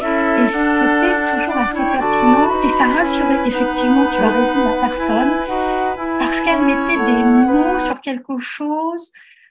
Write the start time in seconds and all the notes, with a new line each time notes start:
0.00 C#4 E4 A4 E5
0.51 D4 F#5
1.49 D5
1.71 E4 C#5 G5
1.97 D3 F#4 D5 A5
2.49 D#4 B4 B5
2.97 C#4 E4 G#5
3.49 B3 D#4 F#5
4.95 E4 G#5
5.46 D#4 F#4 F#5
5.95 E4 G#5
6.44 C#4 C#5
6.94 A3 F#5
7.45 B3 D#4 B4